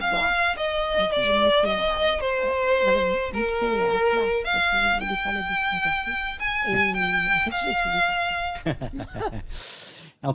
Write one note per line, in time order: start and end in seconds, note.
0.00 0.56 F5
0.56 1.12 D#5
1.12 1.65 D5
1.65 2.20 D#5
2.20 3.31 C5
3.33 4.44 A#4
4.44 4.99 F5
4.99 6.38 G5
6.39 6.94 G#5
6.94 7.49 G5
7.51 8.62 F5